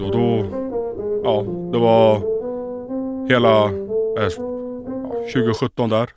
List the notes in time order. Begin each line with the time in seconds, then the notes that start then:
0.01 G3
0.51 C4
0.71 A#3
0.97 G#3
1.21 G3
1.46 F3
1.93 G3
2.20 A3
2.40 B3
2.88 C4
3.40 G3
3.87 A3
4.36 B3
4.85 C4
5.09 A#3
5.32 A3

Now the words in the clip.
Och då, ja, det var hela eh, ja, 2017 där.